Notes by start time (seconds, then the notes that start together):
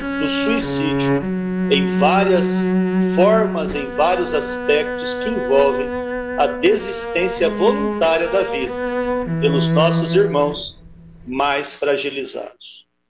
0.00 C#4
0.62 C#3
1.21 F#3
3.73 B3
6.78 A#3
7.41 G#3
8.06 A#3
8.67 B3
9.26 E3